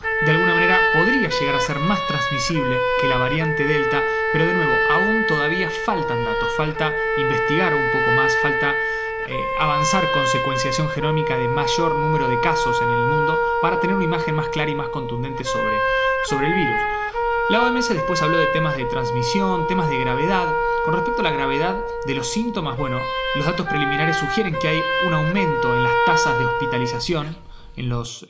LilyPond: \new Staff \with { instrumentName = "oboe" } { \time 4/4 \tempo 4 = 71 a'4. b'8 cis''4 b'4 | a'2. ais'4 | a'2. c''4~ | c''4 ais'2.~ |
ais'2~ ais'16 c''4 gis'8.~ | gis'16 ais'4 c''4 ais'4.~ ais'16~ | ais'2. c''4 | g'4 c''4 ais'2 | }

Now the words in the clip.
de alguna manera podría llegar a ser más transmisible que la variante Delta, pero de nuevo, aún todavía faltan datos, falta investigar un poco más, falta eh, avanzar con secuenciación genómica de mayor número de casos en el mundo para tener una imagen más clara y más contundente sobre, sobre el virus. La OMS después habló de temas de transmisión, temas de gravedad. Con respecto a la gravedad de los síntomas, bueno, los datos preliminares sugieren que hay un aumento en las tasas de hospitalización en los,